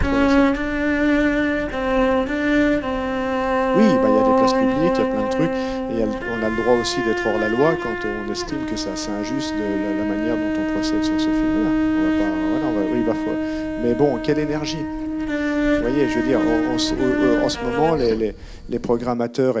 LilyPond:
\new Staff \with { instrumentName = "cello" } { \time 4/4 \tempo 4 = 106 cis'4 d'2 c'4 | d'4 c'2.~ | c'2. f'4~ | f'2. dis'4~ |
dis'1~ | dis'1~ | dis'2. d'4 | dis'2 d'4 ais4 | }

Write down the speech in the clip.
trop à la sortie. Oui, bah, il y a des places publiques, il y a plein de trucs. Et on a le droit aussi d'être hors la loi quand on estime que c'est assez injuste de la, manière dont on procède sur ce film-là. On va pas, voilà, on va, oui, mais bon, quelle énergie vous voyez, je veux dire, en ce moment, les, programmateurs